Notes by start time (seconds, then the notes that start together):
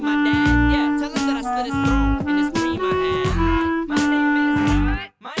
0.00 D4
1.12 C#4
1.41 B3
1.66 C#4
2.22 D4
2.51 E4
2.76 F#4
3.34 E4
3.87 D4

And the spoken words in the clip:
my dad, yeah, tell him that I slit his throat in this dream I had. Hi, my name is. My